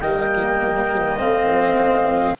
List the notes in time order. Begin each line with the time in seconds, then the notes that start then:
0.00 G3 A#3 D#5 G5
1.19 A3 C4 F5